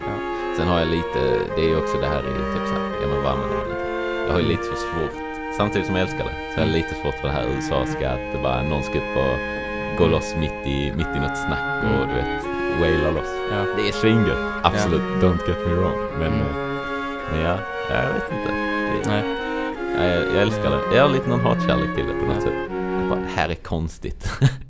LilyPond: <<
  \new Staff \with { instrumentName = "oboe" } { \time 4/4 \tempo 4 = 82 cis''2 dis''2~ | dis''4 f''4 d''4 g''4~ | g''2. gis''4~ | gis''2. f''4~ |
f''8 fis''8 gis''4 fis''4 f''4 | dis''2 f''2 | fis''4 gis''4 fis''4 f''4 | dis''4 cis''4. c''8 ais'4 | }
  \new Staff \with { instrumentName = "flute" } { \time 4/4 gis'4 ais'4 c''4 cis''4 | c''2 ais'2~ | ais'2. c''4~ | c''2. gis'4~ |
gis'4 cis''2.~ | cis''4 c''4 cis''2~ | cis''4 c''4 ais'4 gis'8 ais'8 | c''4 cis''4 gis'4 fis'4 | }
  \new Staff \with { instrumentName = "viola" } { \time 4/4 f'4. fis'8 gis'4 ais'4 | gis'8 g'8 f'2 dis'4~ | dis'1~ | dis'2. cis'4~ |
cis'8 dis'8 f'4 fis'4 gis'4 | ais'4 gis'2. | ais'4 dis'4 cis'8 dis'8 f'8 fis'8 | gis'4. dis'8 f'4 cis'4 | }
  \new Staff \with { instrumentName = "cello" } { \time 4/4 cis'8 c'8 ais4 gis4 g4 | gis4 a4 ais4 dis'4~ | dis'2 dis4 gis4~ | gis2. cis4~ |
cis4 cis'8 c'8 ais4 gis4 | fis4 gis4 cis4 cis'8 c'8 | ais4 gis4 ais8 c'8 cis'4 | gis8 fis8 f4 cis4 fis4 | }
>>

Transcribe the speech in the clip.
Ja. Sen har jag lite, det är ju också det här i typ så här, ja men vad använder man det till? Jag har ju Mm. lite för svårt, samtidigt som jag älskar det, så har jag Mm. lite svårt för det här USA-ska, att det bara någon ska upp och gå Mm. loss mitt i, mitt i något snack och Mm. du vet, waila loss. Ja. Det är svingött, absolut, don't get me wrong. Men, Mm. eh, men ja, ja, jag vet inte. Det, Nej. ja, jag, jag älskar det. Jag har lite någon hatkärlek till det på något Ja. sätt. Att bara, det här är konstigt. typ.